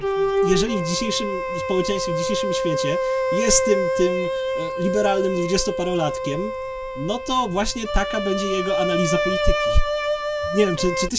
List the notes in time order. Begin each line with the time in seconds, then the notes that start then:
0.00 G4
0.67 C5
7.84 D5
10.77 C5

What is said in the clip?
jeżeli w dzisiejszym społeczeństwie, w dzisiejszym świecie jest tym, tym e, liberalnym dwudziestoparolatkiem, no to właśnie taka będzie jego analiza polityki. Nie wiem, czy, czy ty